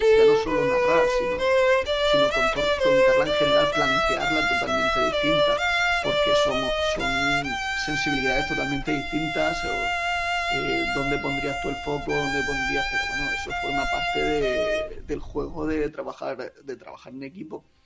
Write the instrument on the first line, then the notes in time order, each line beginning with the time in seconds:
violin
0.00 A4
0.46 B4
1.38 C5
1.86 D5
2.31 E5
2.56 D5
2.78 C5
3.25 D5
3.72 E5
4.19 F5
4.67 E5
5.12 D5
5.58 F5
6.03 D5
6.50 D#5
6.99 F5
7.43 G5
8.86 F5
12.08 G5
13.49 F5
14.41 D#5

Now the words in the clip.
Ya no solo narrar, sino sino contarla en general, plantearla totalmente distinta, porque son, son sensibilidades totalmente distintas, o eh, dónde pondrías tú el foco, dónde pondrías, pero bueno, eso forma parte de- del juego de trabajar, de trabajar en equipo.